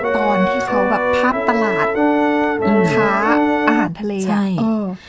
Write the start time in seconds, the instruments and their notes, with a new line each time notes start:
0.00 tuba A#3, trombone F#4, horn C#5, trumpet F#5
0.66 tuba B3, horn B4, trumpet D5
1.30 tuba C#4, trombone E4, horn A4, trumpet E5
1.94 tuba D4, trombone D4, trumpet F#5
2.58 trombone A3, tuba C#4, trumpet E5
3.22 tuba D4, trombone D4, trumpet F#5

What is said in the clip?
ตอนที่เขาแบบภาพตลาดอืมค้าอาหารทะเลใช่อะเออ